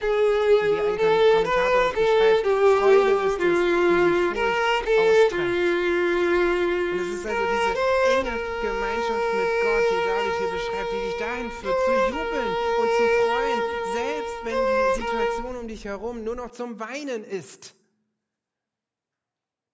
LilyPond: \new Staff \with { instrumentName = "violin" } { \time 4/4 \tempo 4 = 124 gis'2 a'4 b'4 | a'4 g'2 f'4~ | f'4 ais'4 a'4 f'4~ | f'2. ais'4 |
c''4 ais'2.~ | ais'1 | c''4 ais'2.~ | ais'2 c''4 ais'4 | }